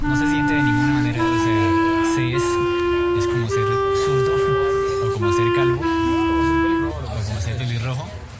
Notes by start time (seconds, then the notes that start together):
0.01 D4
1.15 E4
2.30 F4
3.48 G4
5.19 F4
5.78 E4